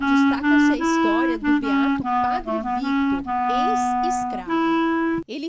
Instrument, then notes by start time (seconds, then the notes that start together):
clarinet
0.00 C#4
0.40 D4
0.77 E4
1.41 D4
1.61 C#4
2.01 B3
2.44 A3
2.62 B3
2.81 C#4
3.24 B3
4.46 E4